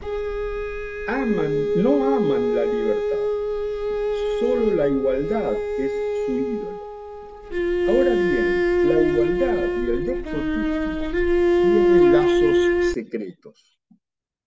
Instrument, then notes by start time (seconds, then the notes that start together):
viola
0.02 G#4
7.50 F4
10.24 D#4
11.13 F4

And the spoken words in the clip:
Aman, no aman la libertad, solo la igualdad es su ídolo. Ahora bien, la igualdad y el despotismo tienen lazos secretos.